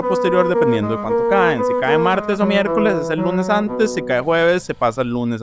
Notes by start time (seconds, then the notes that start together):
0.00 B3
0.52 A#3
0.80 G#3
1.06 A#3
1.56 B3
1.86 A#3
2.11 G#3
2.40 F#3
2.63 E3
3.16 F#3
3.65 B2